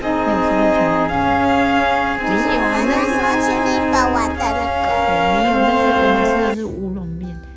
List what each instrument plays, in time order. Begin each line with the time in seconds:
0.00 cello C4, saxophone D#4, oboe G#4, violin D#5
1.08 cello C#4, saxophone C#4, violin F5
2.17 cello C4, saxophone D#4, violin G#5
2.72 saxophone C#4
3.27 saxophone D#4
4.35 cello C#4, saxophone C#4, violin F5
4.89 oboe A#4
5.43 cello A3, saxophone C4, oboe C5